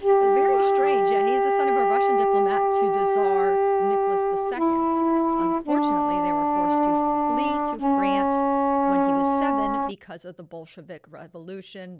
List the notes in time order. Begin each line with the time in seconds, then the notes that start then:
0.00 G4
4.53 E4
5.62 D4
7.76 C#4